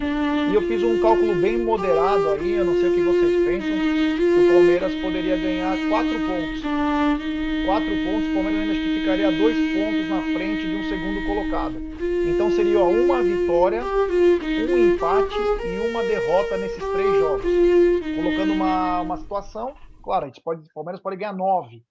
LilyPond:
\new Staff \with { instrumentName = "viola" } { \time 4/4 \tempo 4 = 100 d'4 f'2 g'4 | f'2 dis'4 f'4 | dis'2. d'4 | dis'1~ |
dis'1 | f'2. g'8 f'8 | dis'8 f'8 g'8 gis'8 ais'2 | g'4 f'4 dis'2 | }